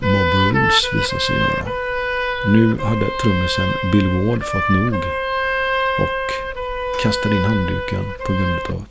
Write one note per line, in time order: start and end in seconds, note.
0.02 0.53 B4
0.53 0.80 A4
0.82 1.08 B4
1.08 1.63 C5
1.65 2.74 B4
2.77 4.40 C5
4.40 4.91 D5
4.91 6.55 C5
6.55 8.18 B4
8.19 8.73 C5